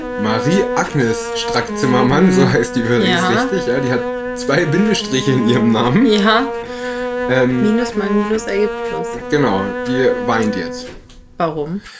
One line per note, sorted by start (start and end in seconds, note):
0.00 0.83 B3
0.88 1.67 A#3
1.67 2.09 G#3
2.10 2.52 F#3
2.52 4.59 B3
4.59 4.99 A#3
4.99 5.82 G#3
5.87 6.66 A#3
6.66 7.49 B3
7.50 7.92 A#3
7.93 8.34 G#3
8.36 9.19 A#3
9.19 10.86 B3